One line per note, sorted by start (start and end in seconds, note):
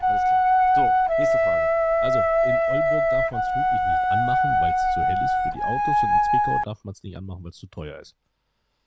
0.00 1.08 F#5
1.08 3.30 E5
3.31 5.53 F#5
5.54 6.64 G#5